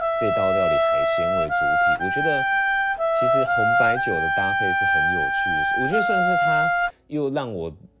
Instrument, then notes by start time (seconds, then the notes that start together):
clarinet
0.00 E5
1.48 F5
1.98 G5
2.97 E5
3.46 F5
3.95 G5
5.91 F5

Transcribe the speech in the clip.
这道料理海鲜为主体。我觉得其实红白酒的搭配是很有趣的，我觉得算是它又让我